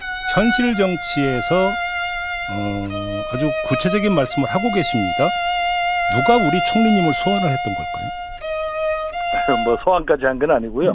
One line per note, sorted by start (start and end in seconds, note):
0.00 0.71 F#5
0.72 2.86 F5
2.89 4.30 D#5
4.30 8.40 F5
8.41 9.12 D#5
9.12 9.83 F5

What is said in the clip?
현실 정치에서 어, 아주 구체적인 말씀을 하고 계십니다. 누가 우리 총리님을 소환을 했던 걸까요? 뭐 소환까지 한 건 아니고요.